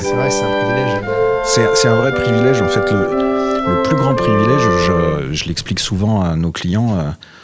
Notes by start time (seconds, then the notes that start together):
0.00 G3 D4 B4 G5
1.02 A3 A4 C5 F5
2.07 B3 G4 D5
3.10 C4 E5
3.63 A4 C5
3.86 A#4
4.13 F3 A4 D5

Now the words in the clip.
C'est vrai, c'est un privilège. Euh... C'est un vrai privilège. En fait, le, le plus grand privilège, je, je l'explique souvent à nos clients.